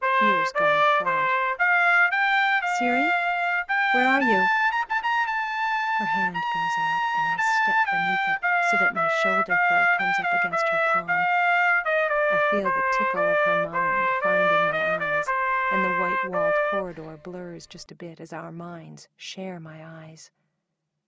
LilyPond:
\new Staff \with { instrumentName = "trumpet" } { \time 4/4 \tempo 4 = 114 c''4 d''4 c''4 f''4 | g''4 f''2 g''4 | a''4 ais''16 a''16 ais''8 a''2 | ais''2 a''4 g''4 |
f''4 e''4 f''4 g''8 f''8 | e''4 f''4. dis''8 d''4 | c''4 d''4 c''4 d''4 | dis''8 d''8 c''2 d''4 | }